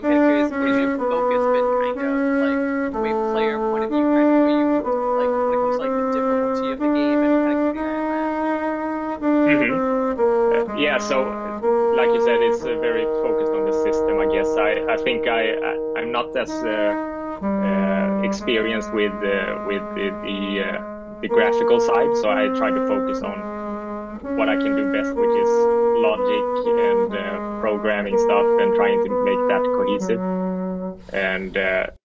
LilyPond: \new Staff \with { instrumentName = "bassoon" } { \time 4/4 \tempo 4 = 62 d'8 cis'8 b4 cis'4 a4 | d'4 b4 c'4 d'4 | dis'4. d'8 c'8 ais8 gis4 | ais4 dis2.~ |
dis4 dis'4 g4 gis4~ | gis2 ais4 c'4 | gis4 cis'4 ais4 b8 ais8 | gis4 ais4 b4 fis4 | }